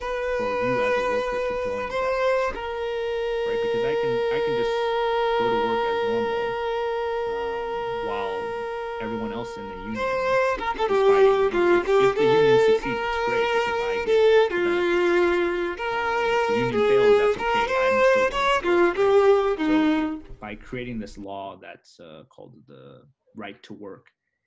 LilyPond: \new Staff \with { instrumentName = "violin" } { \time 4/4 \tempo 4 = 95 b'2. c''4 | ais'1~ | ais'1~ | ais'2.~ ais'8. c''16~ |
c''8. ais'16 a'16 g'4 f'8 g'8 a'8.~ | a'16 ais'2 a'8. f'4~ | f'4 ais'4. gis'4 ais'8 | c''4 cis''8 f'8 g'4 dis'4 | }